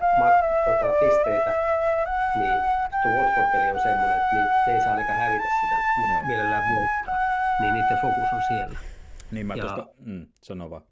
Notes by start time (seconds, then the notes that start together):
0.00 F5
0.41 E5
0.82 D5
1.23 E5
2.05 F#5
2.91 G5
3.73 F#5
4.97 G#5
5.38 A5
6.22 G#5
7.05 F#5